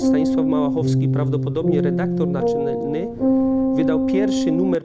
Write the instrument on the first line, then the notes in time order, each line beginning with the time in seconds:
tuba
0.00 C4
0.79 C3
1.62 F3
2.38 A#3
3.19 C4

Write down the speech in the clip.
Stanisław Małachowski, prawdopodobnie redaktor naczelny, wydał pierwszy numer